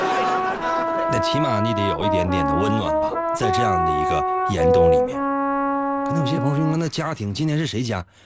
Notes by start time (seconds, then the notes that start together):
0.00 F#4
0.57 E4
2.01 D#4
2.26 C#4
2.83 D#4
3.13 E4
3.41 F#4
4.54 B3
5.10 C#4